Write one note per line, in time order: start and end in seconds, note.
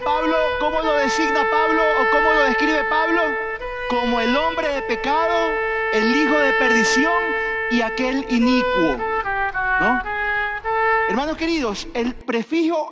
0.00 0.82 B4
0.82 3.59 A4
3.59 4.72 B4
4.74 8.38 A4
8.41 8.97 B4
8.97 9.23 A4
9.23 9.51 G4
9.53 10.04 F#4
10.04 10.60 G#4
10.64 11.20 A4